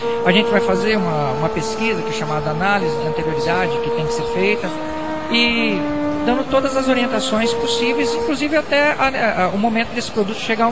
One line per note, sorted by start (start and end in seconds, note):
0.00 0.90 A#3
0.90 2.74 A3
2.78 4.62 A#3
4.62 5.54 D#4
5.54 6.45 D4
6.45 7.38 C4
7.41 8.31 A#3